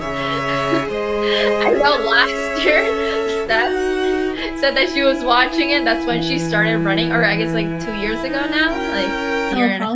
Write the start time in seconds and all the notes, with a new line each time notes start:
0.00 C#3 G#4 C#5 E5
0.88 G#3 C5 D#5
1.72 C#4 C#5 E5
2.64 A4
3.48 D#4 F#4 B4 F#5
4.35 E4 G#5
6.10 E3
7.84 E4
8.27 D#4
8.69 C#4 A#4 G5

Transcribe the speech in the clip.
I know last year Steph said that she was watching it. That's when she started running, or I guess like two years ago now, like oh, and a half.